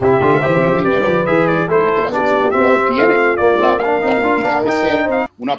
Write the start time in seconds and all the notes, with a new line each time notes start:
0.00 C3 E4 G4 E5
0.21 D3 F4
0.41 E3 G4 C5
0.65 F3
0.83 G3 B4 D5
1.06 F3
1.26 E3 G#4 E5
1.47 D5
1.67 A3 E4 A4 C5
2.07 B3 D4 G4 D5
2.50 C4 E5
2.96 A3 F4 F5
3.37 A#3 D5
3.58 C4
3.79 D4 A#4 F5
4.01 C4 D#4
4.21 D4 F4
4.42 A#3 D4
4.64 D#4 G5
4.87 D4
5.03 C4 C5
5.11 F5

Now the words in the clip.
el que va a poner dinero, eh, en este caso el sector privado, tiene la, facultad y deja de ser una